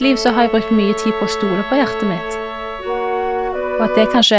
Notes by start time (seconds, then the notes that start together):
0.00 A3 A4 C#5 E5
2.79 A#3 F#4
2.86 F#5
3.52 B3 B4 D5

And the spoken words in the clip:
liv så har jeg brukt mye tid på å stole på hjertet mitt. Og at det kanskje